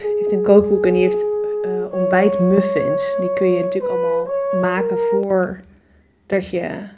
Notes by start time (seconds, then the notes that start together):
0.00 G#4
1.90 C#5
3.80 B4
4.26 C#5
4.76 A#4